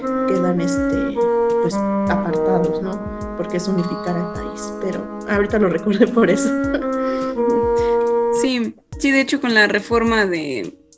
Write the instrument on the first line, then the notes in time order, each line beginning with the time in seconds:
bassoon
0.00 C4
0.55 C#4
1.15 A#3
1.69 G3
2.26 D#3
2.82 G#3
6.22 C#4
6.79 C4
7.35 A#3